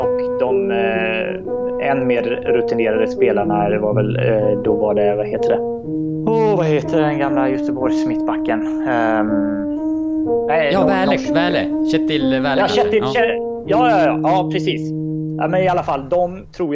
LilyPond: \new Staff \with { instrumentName = "tuba" } { \time 4/4 \tempo 4 = 123 b4 g4 fis4 b4~ | b4 ais4 b8 g8 e8 fis8 | b,4 b8 ais8 gis4 ais4 | dis2 dis'4 d'4 |
dis'2. d'4 | dis'4 ais4 c'4 d'4 | dis'4 c'4 gis4 ais4 | dis1 | }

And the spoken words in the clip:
och de än mer rutinerade spelarna, det var väl, då var det, vad heter det? Oh, vad heter den gamla Göteborgs mittbacken? Um, nej, ja, Väle, Väle. Kjetil Väle ja, kanske? Kjetil, ja. ja, ja, ja, ja, precis. Ja, men i alla fall, de tror